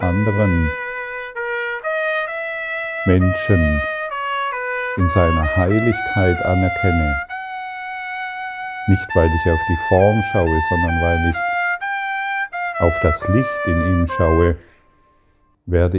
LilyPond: \new Staff \with { instrumentName = "trumpet" } { \time 4/4 \tempo 4 = 132 b'2. ais'4 | dis''4 e''2 dis''4~ | dis''4 cis''4 b'4 cis''4 | dis''8 e''8 fis''4 f''2 |
fis''1 | a''2 g''4 a''4 | g''4 f''4 g''4. f''8 | e''4 d''2 c''4 | }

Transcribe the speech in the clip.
anderen Menschen in seiner Heiligkeit anerkenne. Nicht weil ich auf die Form schaue, sondern weil ich auf das Licht in ihm schaue, werde